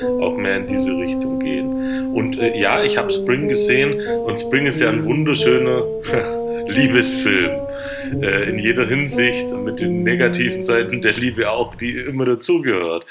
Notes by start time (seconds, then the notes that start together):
0.00 B3
0.68 C4
2.39 A#3
2.71 G#3
3.04 G3
3.40 G#3
4.06 A#3
4.71 D#3
5.37 A3
6.07 A#3
6.73 C4
7.42 C#4
8.11 C#3
8.43 F#3
9.11 B3
9.78 F3
10.44 F#3